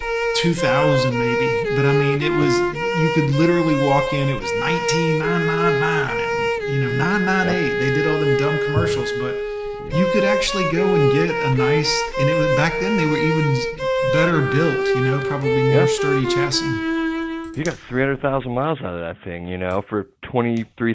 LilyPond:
\new Staff \with { instrumentName = "violin" } { \time 4/4 \tempo 4 = 109 ais'4 c''4 ais'4 gis'4 | f'4 ais'4 c''2 | ais'4. gis'4. ais'4 | gis'1~ |
gis'2 c''4 cis''8 gis'8~ | gis'8 ais'8 a'8 ais'8 c''4 ais'4~ | ais'4 c''4 g'2 | a'4 g'8 f'8 e'2 | }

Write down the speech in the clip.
two thousand maybe, but I mean, it was you could literally walk in. It was nineteen nine nine nine, and you know nine nine eight. They did all them dumb commercials, but. You could actually go and get a nice, and it was back then they were even better built, you know, probably more Yeah. sturdy chassis. You got three hundred thousand miles out of that thing, you know, for twenty three